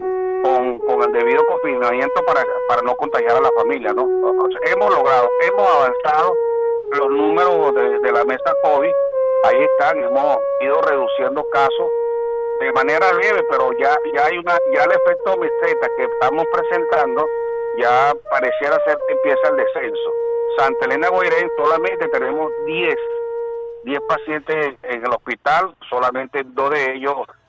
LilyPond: \new Staff \with { instrumentName = "horn" } { \time 4/4 \tempo 4 = 79 fis'4 gis'8 ais'8 b'2 | ais'4 fis'4 b'2 | ais'4 gis'2 cis''4 | c''4 cis''2 ais'4~ |
ais'2. c''4 | ais'1 | dis''8 d''8 c''4 ais'2~ | ais'2.~ ais'8 a'8 | }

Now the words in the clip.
con, con el debido confinamiento para, para no contagiar a la familia. ¿no? hemos logrado, hemos avanzado los números de, de la mesa COVID, ahí están, hemos ido reduciendo casos de manera leve, pero ya ya hay una ya el efecto meseta que estamos presentando ya pareciera ser que empieza el descenso. Santa Elena Guairén solamente tenemos 10 10 pacientes en el hospital, solamente dos de ellos